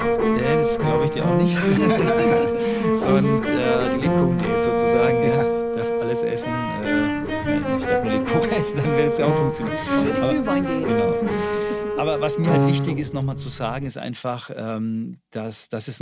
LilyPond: \new Staff \with { instrumentName = "double bass" } { \time 4/4 \tempo 4 = 149 ais8 a8 ais4 dis4 f4 | g8 a8 ais2 a8 g8 | a8 d'8 ais8 c'8 f4 ais4~ | ais1 |
dis'4 d'4 dis'8 d'8 c'8 b8 | c'8 ais8 gis4 ais4 dis4 | dis'8 cis'8 c'4 cis'8 c'8 ais4 | gis2. cis4 | }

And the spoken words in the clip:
Äh, das glaube ich dir auch nicht. und äh, die Lebkuchen-Diät sozusagen, ja. ja. Ich darf alles essen, äh, ich darf nur Lebkuchen essen, dann wird es ja auch funktionieren. Oder die Glühwein-Diät. Genau. Aber was mir halt wichtig ist, nochmal zu sagen, ist einfach, ähm, dass, dass es